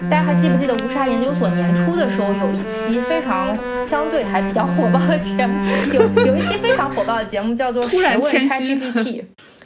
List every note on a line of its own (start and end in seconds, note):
0.00 0.62 F3
0.62 1.27 C4
1.27 1.92 F3
1.92 2.57 G3
2.62 2.93 A3
2.93 3.23 B3
3.23 3.55 C4
3.55 3.87 B3
3.88 4.21 A3
4.22 4.54 G3
4.54 5.19 F3
5.21 5.86 G3
5.86 6.52 G2
6.53 7.18 C3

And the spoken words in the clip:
大家还记不记得无沙研究所年初的时候有一期非常相对还比较火爆的节目，有有一期非常火爆的节目叫做《突然十问谦 ChatGPT》。